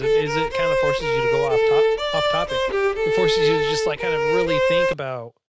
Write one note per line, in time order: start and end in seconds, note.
0.01 0.25 A4
0.25 0.50 A#4
0.51 1.00 C5
1.00 1.49 A#4
1.49 1.97 A4
1.97 2.47 D5
2.47 2.70 C5
2.70 2.95 G4
2.95 3.94 A4
3.98 4.47 A#4
4.47 4.93 C5